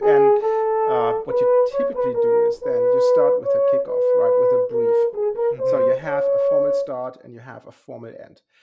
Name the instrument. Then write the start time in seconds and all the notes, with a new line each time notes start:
horn
0.01 G#4
0.41 A4
1.28 B4
1.71 C#5
1.94 B4
2.14 A#4
2.61 B4
3.42 C#5
3.86 B4
4.70 A#4
5.13 G#4
5.35 A#4
5.58 C5
6.03 C#5